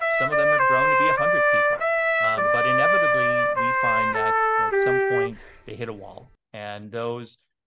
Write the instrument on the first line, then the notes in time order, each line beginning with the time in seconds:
trumpet
0.00 E5
0.31 D5
0.59 C5
1.17 D5
1.80 E5
2.37 D5
3.55 C5
4.13 A4
4.72 G4